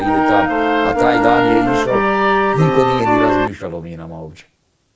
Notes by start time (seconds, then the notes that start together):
0.00 D#4 A#4 G5
0.44 A3 C5 F5
0.93 A#3 D4 A#4
1.64 A3 C5
1.86 G3 G4 D5 A#5
2.56 C4 D#5 A5
3.02 D4 F#4 D5
3.27 C5